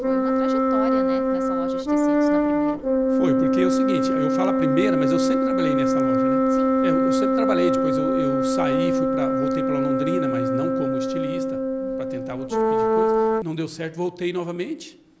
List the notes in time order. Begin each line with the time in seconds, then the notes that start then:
0.00 C4
1.84 D4
2.82 C4
12.50 A3